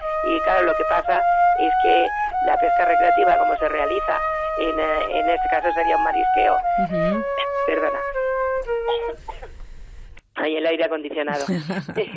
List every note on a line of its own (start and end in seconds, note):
0.00 1.02 D#5
1.03 1.54 F5
1.54 2.04 F#5
2.04 2.29 G#5
2.31 2.56 F#5
2.56 3.57 F5
3.57 5.09 D#5
5.11 5.34 F5
5.34 5.60 F#5
5.60 6.10 G#5
6.10 6.61 F#5
6.62 6.87 F5
6.89 7.11 D#5
7.11 8.13 C#5
8.13 8.64 C5
8.66 9.16 A#4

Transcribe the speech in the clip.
Y claro, lo que pasa es que la pesca recreativa, como se realiza, en, eh, en este caso sería un marisqueo, perdona, hay el aire acondicionado.